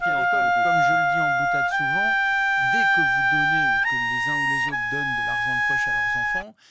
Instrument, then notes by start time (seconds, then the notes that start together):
clarinet
0.00 F5
1.70 G5
3.84 A#5
4.70 G#5